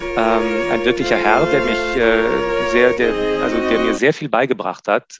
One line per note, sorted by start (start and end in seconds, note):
0.00 0.99 A#3
0.00 2.99 F4
0.00 0.98 A#4
0.00 0.98 C#5
0.99 1.97 A3
0.99 2.00 C5
0.99 1.99 F5
1.97 2.97 A#3
1.97 2.99 A#4
1.97 2.99 C#5
2.99 3.98 C4
2.99 3.98 D#4
2.99 3.49 G#4
2.99 3.98 D#5
3.50 3.98 F#4